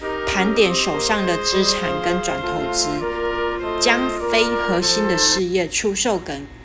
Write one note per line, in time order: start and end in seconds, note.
0.00 0.31 D#4
0.00 1.20 G4
0.00 0.61 A#4
0.00 1.79 D#5
0.31 0.60 C#4
0.60 0.90 C4
0.60 3.01 C5
0.91 1.17 A#3
1.17 1.47 G#3
1.17 2.40 G#4
1.50 1.80 G3
1.79 2.40 F3
1.79 2.99 F5
2.40 2.99 A3
2.40 5.09 F4
2.99 3.59 A#3
2.99 3.58 A#4
2.99 3.59 D5
3.58 4.19 A3
3.58 4.18 C5
3.58 4.19 D#5
4.19 4.79 A#3
4.19 4.81 A#4
4.19 4.79 D5
4.80 5.39 F3
4.80 5.39 A4
4.80 5.39 C5
5.09 5.39 D#4